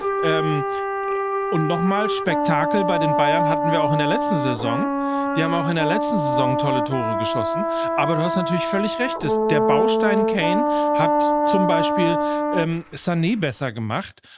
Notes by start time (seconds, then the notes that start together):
0.00 G4
2.27 D4
4.61 C#4
5.75 D4
6.89 E4
9.22 A3
10.37 D4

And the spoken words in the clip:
Ähm, und nochmal, Spektakel bei den Bayern hatten wir auch in der letzten Saison. Die haben auch in der letzten Saison tolle Tore geschossen. Aber du hast natürlich völlig recht. Das, der Baustein Kane hat zum Beispiel ähm, Sané besser gemacht.